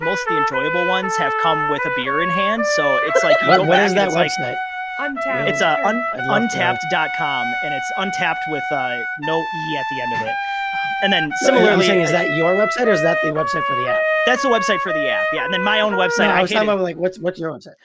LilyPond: \new Staff \with { instrumentName = "trumpet" } { \time 4/4 \tempo 4 = 117 b'8 a'8 b'4 a'4. b'8 | cis''4 d''4 e''4 fis''4~ | fis''2 e''2 | fis''1~ |
fis''2 a''2 | g''2 fis''4 e''4~ | e''4 dis''4 cis''4 dis''4 | cis''4 dis''4 b'4 ais'4 | }